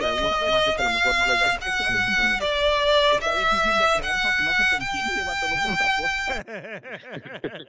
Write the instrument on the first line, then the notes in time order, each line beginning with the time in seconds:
violin
0.00 D#5
0.77 F5
1.61 F#5
2.40 D5
3.20 E5
4.03 F#5
4.80 G5